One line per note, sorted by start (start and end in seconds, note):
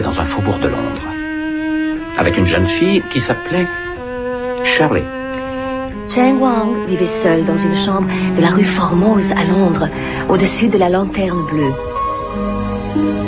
0.00 0.98 C#4
0.99 1.97 D#4
1.98 2.96 E4
2.97 3.96 F4
3.96 4.93 B3
4.93 5.91 C4
5.92 6.88 G#3
6.88 7.37 A3
7.39 7.89 G3
7.90 8.88 F#3
8.88 9.86 G3
9.86 10.85 C3